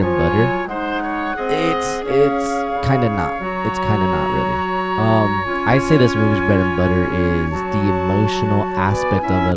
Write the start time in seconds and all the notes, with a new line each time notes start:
0.00 F3 F4 C#5 G#5
0.35 F#3
0.66 G#3 D#4 C5 F#5
1.02 C#5
1.34 C4 G#4 D#5
2.03 C#4 C#5 F5
2.74 C#3
3.39 F#3 F#4 A#5
5.44 C#4 F4 G#5
7.50 F#3 F#4 A5
8.87 B3 D5 G#5
9.20 C#4 E4 E5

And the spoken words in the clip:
and butter, it's it's kind of not. It's kind of not really. Um, I'd say this movie's bread and butter is the emotional aspect of it